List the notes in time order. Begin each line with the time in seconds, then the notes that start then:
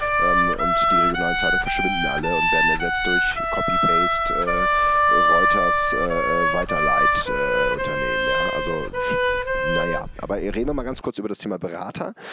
0.00 D5
0.58 E5
1.13 F#5
1.65 G5
2.23 A5
2.79 F#5
3.35 E5
4.46 D5
6.08 C#5
6.68 D5
7.25 B4
7.77 C5
8.93 B4
9.45 C5